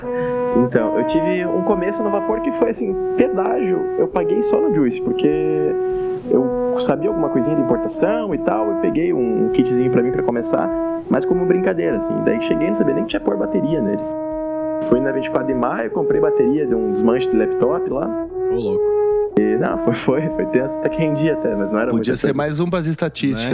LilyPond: \new Staff \with { instrumentName = "horn" } { \time 4/4 \tempo 4 = 87 b4 dis'4 e'2 | fis'2 gis'4 fis'4~ | fis'4 b4 e'4. dis'8 | e'4 fis'2 e'4 |
fis'4 e'2 dis'4~ | dis'2. gis'4 | fis'2 e'8 fis'8 gis'4 | fis'8 e'8 dis'2. | }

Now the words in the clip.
Então, eu tive um começo no vapor que foi assim, pedágio, eu paguei só no Juice, porque eu sabia alguma coisinha de importação e tal, eu peguei um kitzinho pra mim pra começar, mas como brincadeira, assim. Daí cheguei, não sabia nem que tinha pôr bateria nele. Fui na 24 de maio, comprei bateria de um desmanche de laptop lá. Ô, louco. E, não, foi, foi, foi tenso, até que rendia até, mas não era Podia ser coisa. mais um pras estatísticas.